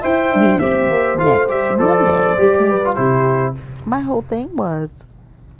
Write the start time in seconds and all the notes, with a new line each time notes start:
0.00 E4 C5 E5 G5
0.31 D4
0.59 C4 G4 C5 E5
0.90 A#3
1.17 A3 F4 F5
1.47 G3 G4 E5
1.78 F3 A4 D5
2.37 G3 G4
2.68 B4
2.85 F4
2.94 C3 E4 G4 C5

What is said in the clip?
meeting next Monday because my whole thing was